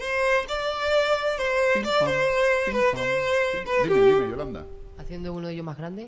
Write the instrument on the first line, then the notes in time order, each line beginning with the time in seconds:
violin
0.00 C5
0.48 D5
1.38 C5
1.84 D5
2.06 C5
2.72 B4
2.96 C5
3.66 B4
3.88 G4